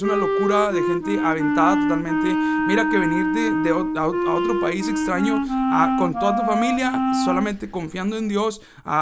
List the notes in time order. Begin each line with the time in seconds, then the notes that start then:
0.00 G4
0.69 F4
0.99 D#4
1.36 D4
2.04 D#4
4.08 F4
4.76 D#4
5.12 C#4
5.45 C4
6.11 A#3
6.80 C4